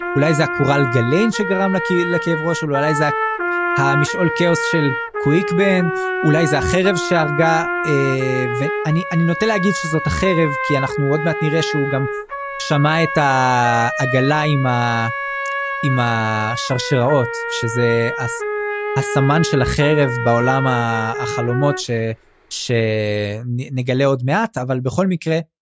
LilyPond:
\new Staff \with { instrumentName = "trumpet" } { \time 4/4 \tempo 4 = 88 f'2 ais'2 | a'4 f'4 ais'4. gis'8~ | gis'8 fis'4. f'2 | gis'4 cis''2 c''4 |
gis'2 cis''2 | dis''4 cis''2.~ | cis''8 b'8 ais'2 gis'4~ | gis'4 ais'2 gis'8 fis'8 | }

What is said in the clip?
אולי זה הקורל גליין שגרם לכאב ראש שלו, אולי זה המשעול כאוס של קוויקבן, אולי זה החרב שהרגה, אה, ואני נוטה להגיד שזאת החרב, כי אנחנו עוד מעט נראה שהוא גם שמע את העגלה עם ה... עם השרשראות, שזה הסמן של החרב בעולם החלומות ש, שנגלה עוד מעט, אבל בכל מקרה,